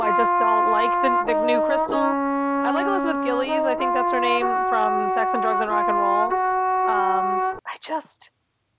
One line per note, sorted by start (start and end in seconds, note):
0.00 1.25 F4
1.25 1.89 D#4
1.91 3.46 C#4
3.46 3.78 D#4
3.78 4.41 F4
4.41 5.67 F#4
5.68 6.29 F4
6.29 7.56 F#4